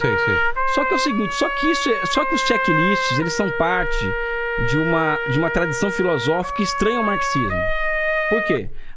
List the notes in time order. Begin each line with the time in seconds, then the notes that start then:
0.00 A#4
0.56 C5
1.08 C#5
2.14 C5
3.21 A#4
6.42 C#5
7.50 D#5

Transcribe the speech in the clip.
Sei, sei. Só que é o seguinte, só que isso, é- só que os checklists, eles são parte de uma de uma tradição filosófica estranha ao marxismo. Por quê?